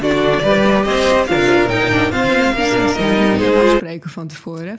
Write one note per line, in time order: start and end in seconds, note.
0.00 0.42 D3
0.00 0.43 D4
0.00 0.42 F#4
0.00 0.82 D5
0.42 0.85 G3
0.42 1.27 G4
0.42 0.85 B4
0.82 1.27 C4
0.82 1.28 C5
0.82 1.24 D#5
1.26 1.71 D4
1.26 1.69 F4
1.26 2.11 A#4
1.26 1.68 F5
1.68 1.90 D#4
1.68 2.11 D#4
1.68 2.11 G5
1.90 2.11 D4
2.11 2.53 C4
2.11 2.52 F4
2.11 2.54 C5
2.11 2.94 F5
2.52 2.95 A#3
2.52 2.97 D4
2.52 3.38 A#4
2.94 3.39 G3
2.94 3.60 D#4
2.94 3.36 D#5
3.38 3.80 G#3
3.38 3.80 G#4
3.38 3.80 C5
3.60 3.80 F4